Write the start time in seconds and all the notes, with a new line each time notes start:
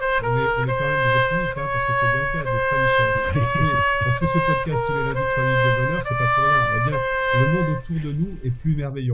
0.00 C5
0.22 A#4
0.67 C5
1.55 C#5
2.44 C5
3.33 C#5
4.20 C5
4.70 A#4
5.14 C5
6.04 D5
6.91 C5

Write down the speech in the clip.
On est, on est quand même des optimistes, hein, parce que c'est bien le cas, n'est-ce pas, Michel? On, fait, ce podcast tous les lundis, 3 minutes de bonheur, c'est pas pour rien. Eh bien, le monde autour de nous est plus merveilleux.